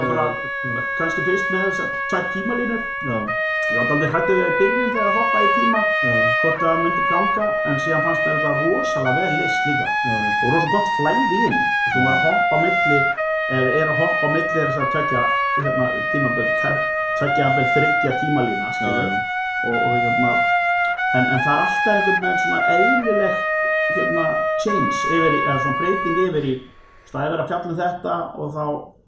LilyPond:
\new Staff \with { instrumentName = "trumpet" } { \time 4/4 \tempo 4 = 73 cis''1 | dis''4 b'4 cis''4 dis''4 | cis''4 dis''2 fis''4 | gis''4 ais''4 gis''8 fis''8 f''4 |
dis''2 cis''4 dis''4~ | dis''4 f''4 fis''2 | f''4. fis''8 gis''4 fis''8 f''8 | dis''2 cis''2 | }